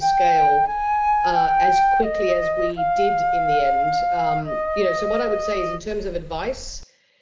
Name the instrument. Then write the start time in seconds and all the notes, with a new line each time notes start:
flute
0.00 G5
0.66 G#5
1.34 G5
2.03 D#5
2.76 F5
4.44 D#5